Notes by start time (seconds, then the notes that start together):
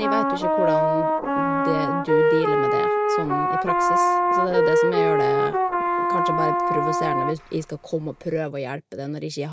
0.00 C#4
0.40 D#4
1.25 C#4
2.07 A#4
2.43 G#4
3.29 F#4
3.66 F4
4.53 A#4
4.92 G#4
5.52 F#4
5.72 F4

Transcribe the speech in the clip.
jeg veit jo ikke hvordan det, du dealer med det sånn i praksis, så det er det som jeg gjør det kanskje bare provoserende hvis jeg skal komme og prøve å hjelpe deg når jeg ikke